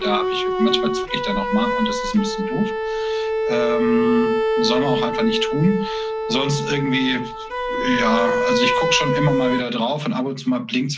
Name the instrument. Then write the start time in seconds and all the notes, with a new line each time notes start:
violin
0.00 F#4
1.08 B4
2.16 A4
7.50 B4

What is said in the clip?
Da habe ich, manchmal zucke ich da nochmal und das ist ein bisschen doof. Ähm, soll man auch einfach nicht tun. Sonst irgendwie ja, also ich gucke schon immer mal wieder drauf und ab und zu mal blinkt